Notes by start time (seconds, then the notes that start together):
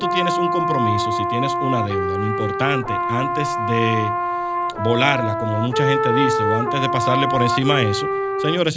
0.00 F4
1.89 G4
2.86 F4
4.74 E4
5.71 A4
6.65 F4
7.61 G4